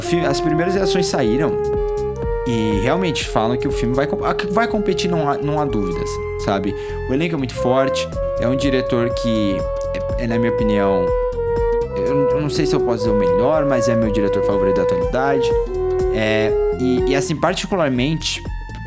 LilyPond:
\new Staff \with { instrumentName = "horn" } { \time 4/4 \tempo 4 = 111 f'4. g'8 gis'2 | ais'2 gis'2~ | gis'1~ | gis'2 c''4 cis''4~ |
cis''2. b'4~ | b'4 ais'4 b'4 fis'4 | b'4 cis''4 b'2 | ais'4 fis'4 gis'4 fis'4 | }